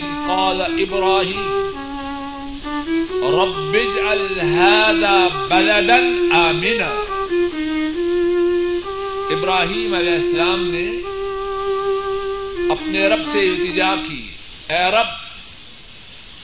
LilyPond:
\new Staff \with { instrumentName = "viola" } { \time 4/4 \tempo 4 = 136 d'4. e'8 fis'4 g'4 | cis'2 d'8 e'8 fis'4 | g'2 f'4 e'8 f'8 | g'8 e'8 f'2 ais'8 gis'8 |
g'8 f'8 dis'4 f'2 | g'2 f'2~ | f'4 g'2.~ | g'8 f'8 dis'4 d'8 dis'16 f'16 dis'4 | }